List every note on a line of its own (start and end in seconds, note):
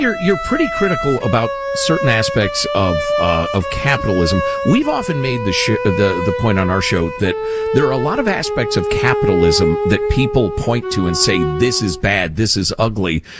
0.00 1.20 E5
1.21 2.40 C#5
2.40 3.60 D5
3.61 4.81 C#5
4.81 7.21 B4
7.22 8.41 A4
8.41 10.81 G#4
10.81 12.01 F#4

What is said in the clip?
you're you're pretty critical about certain aspects of uh, of capitalism. We've often made the sh- the the point on our show that there are a lot of aspects of capitalism that people point to and say this is bad, this is ugly,